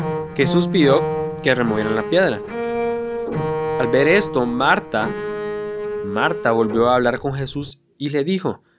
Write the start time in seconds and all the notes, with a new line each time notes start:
0.00 D#3
0.42 F3
0.83 D#3
1.66 G#3
2.50 A#3
3.34 D#3
5.04 G#3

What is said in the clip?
Jesús pidió que removieran la piedra. Al ver esto, Marta, Marta volvió a hablar con Jesús y le dijo,